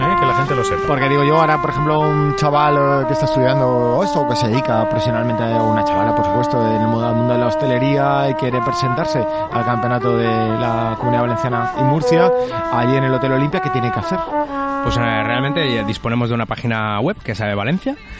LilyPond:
\new Staff \with { instrumentName = "trombone" } { \time 4/4 \tempo 4 = 120 f'4 g'4 f'2 | g'4 f'4 dis'2 | d'4 dis'2 d'4~ | d'2 dis'2~ |
dis'4 f'4 dis'4 fis'4 | g'8 fis'8 e'4 d'8 e'8 fis'8 d'8 | b4 e'2 fis'4 | e'8 d'8 cis'2. | }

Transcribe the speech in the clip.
¿Eh? Que la gente lo sepa. Porque digo yo, ahora, por ejemplo, un chaval eh, que está estudiando esto, que se dedica profesionalmente, o una chavala, por supuesto, en el mundo, mundo de la hostelería y quiere presentarse al campeonato de la Comunidad Valenciana y Murcia, allí en el Hotel Olimpia, ¿qué tiene que hacer? Pues eh, realmente ya disponemos de una página web que es la de Valencia,